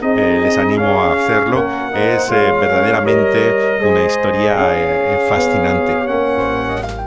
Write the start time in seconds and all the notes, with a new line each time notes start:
0.00 C4 D#4 G#4 D#5
0.77 C#4 F5
1.53 A#3 A#4 F#5
1.91 D#4 C5
2.27 G#3 F4 C#5 F5
2.66 C#4
3.03 G3 A#4 D#5
3.77 G#3 G#4 C5
4.56 C#4 C#5 F5
5.35 B3
6.06 A#3 C#4 F#5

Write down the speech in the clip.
les animo a hacerlo. Es verdaderamente una historia fascinante.